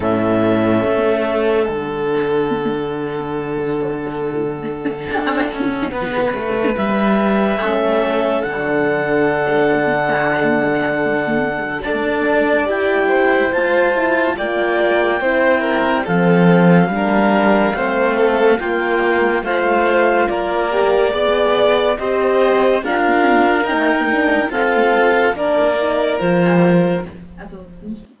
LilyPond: <<
  \new Staff \with { instrumentName = "clarinet" } { \time 4/4 \tempo 4 = 71 e''2 fis''2~ | fis''1 | e''2 fis''2~ | fis''2 a''4 g''4 |
a''4 g''2 f''4~ | f''2 g''4 f''4 | d''2 dis''4 f''4 | g''4 f''4 d''4 c''4 | }
  \new Staff \with { instrumentName = "violin" } { \time 4/4 a'1~ | a'2. b'4~ | b'4 a'2.~ | a'2 d''4. c''8~ |
c''4 d''4 c''8 ais'8 a'4 | ais'4 c''8 a'8 f'4 c''4 | ais'4 d''4 c''4 ais'4~ | ais'4 a'4 ais'2 | }
  \new Staff \with { instrumentName = "horn" } { \time 4/4 cis'2 d'2~ | d'1~ | d'4 cis'4 d'2~ | d'2 a'4 g'4 |
f'8 e'8 f'4 e'4 c'4 | d'4 c'4 ais4 f'4~ | f'8 g'8 gis'4 g'4 f'4 | dis'8 d'8 c'4 d'8 dis'8 f'4 | }
  \new Staff \with { instrumentName = "cello" } { \time 4/4 a,4 a4 d2~ | d2 d'8 cis'8 b8 a8 | g4 a4 d2~ | d2 d'4 e'4 |
f'4 ais4 c'4 f4 | g4 a4 ais4 a4 | ais4 b4 c'4 d'4 | dis'4 f'4 ais4 f4 | }
>>